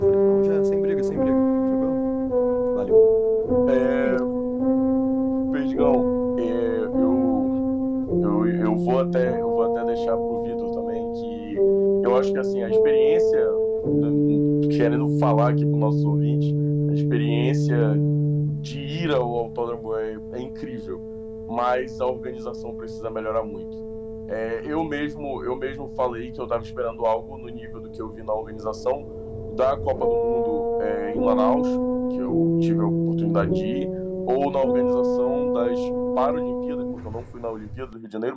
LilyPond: \new Staff \with { instrumentName = "tuba" } { \time 4/4 \tempo 4 = 52 g4 c'4 b8 a8 b4 | c'4 b4 c'4 f4 | ais2 g4 a4 | d1 |
a1~ | a1~ | a2 ais4 b4 | e4 fis4 b2 | }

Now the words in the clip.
Eu falei, não, já, sem briga, sem briga. Tranquilo? Valeu. É, Perdigão, é, eu, eu, eu, vou até, eu vou até deixar pro Vitor também que eu acho que assim, a experiência, querendo falar aqui para nossos ouvintes, a experiência de ir ao autódromo é, é incrível, mas a organização precisa melhorar muito. É, eu mesmo eu mesmo falei que eu estava esperando algo no nível do que eu vi na organização da Copa do Mundo é, em Manaus, que eu tive a oportunidade de ir, ou na organização das Paralimpíadas, porque eu não fui na Olimpíada do Rio de Janeiro,